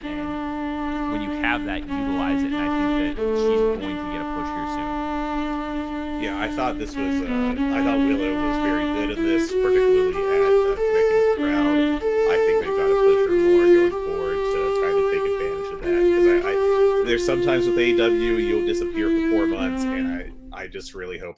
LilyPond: \new Staff \with { instrumentName = "viola" } { \time 4/4 \tempo 4 = 95 d'2. cis'4 | d'4 a4 d'2~ | d'2. cis'8 b8 | cis'4 d'4. e'8 fis'4 |
g'4 a'4 d'4 a'4 | g'4 f'4 g'2~ | g'4 f'4 g'4 f'4~ | f'2 e'4 c'4 | }